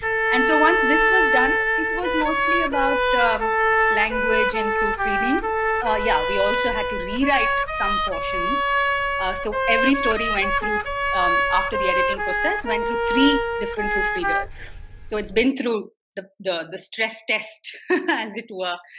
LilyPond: \new Staff \with { instrumentName = "oboe" } { \time 4/4 \tempo 4 = 133 a'1~ | a'8 b'8 cis''4 b'4. a'8~ | a'4 b'4 a'4 g'4 | a'4 b'2. |
cis''4 dis''4 cis''2~ | cis''4 c''4 cis''8 dis''8 cis''8 gis'8 | cis''2 c''4 gis'4 | ais'2~ ais'8 gis'4 g'8 | }